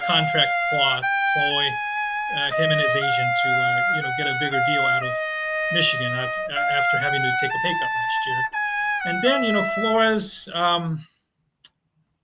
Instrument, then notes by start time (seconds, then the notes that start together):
trumpet
0.00 F5
1.01 G5
1.50 G#5
2.50 D#5
3.00 F5
4.00 F#5
4.51 F5
5.01 D#5
6.54 F5
7.00 F#5
7.49 A5
8.52 G#5
9.00 F#5
9.25 E5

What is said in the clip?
contract plot ploy, uh, him and his agent to uh, you know get a bigger deal out of Michigan after having to take a pay cut last year. And then, you know, Flores, um,